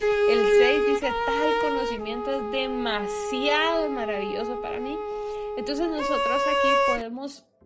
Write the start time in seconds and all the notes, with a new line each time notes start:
0.00 G#4
1.00 A#4
1.98 G#4
5.98 C#5